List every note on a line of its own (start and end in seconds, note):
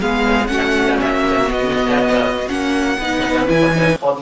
0.00 0.48 G#3
0.00 0.47 B3
0.00 0.50 G#4
0.00 0.46 F5
0.46 0.98 A3
0.46 1.47 C#4
0.46 2.99 F#4
0.46 0.96 F#5
1.01 1.50 A#3
1.01 1.51 E5
1.47 2.46 B3
1.47 2.49 B3
1.47 2.48 D#5
2.48 2.98 A#3
2.48 2.98 C#4
2.48 3.47 F#5
2.98 3.47 B3
2.98 3.47 D#4
2.98 3.96 B4
3.47 3.96 E3
3.47 3.71 E4
3.47 3.96 G#5
3.75 3.96 D#4